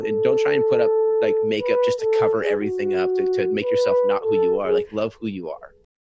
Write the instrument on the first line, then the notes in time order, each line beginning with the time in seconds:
horn
0.00 A4
1.59 B4
1.98 A4
2.39 G#4
2.61 F#4
3.61 B4
4.21 A4
4.64 G#4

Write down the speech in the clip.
And don't try and put up like makeup just to cover everything up to, to make yourself not who you are like love who you are.